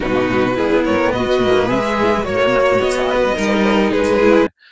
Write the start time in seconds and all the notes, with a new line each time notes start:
0.00 B2 D#4 F#4 B4
0.54 B3 E4 G#4
0.84 A#4 C#5
1.11 F#4 B4 D#5
1.42 A#3
1.66 G#3 G#4 E5
2.22 A#3 F#4 C#5
2.78 B3 D#5
3.08 B4
3.34 G3 D#4 A#4
3.90 G#3 G#4 B4
4.21 E4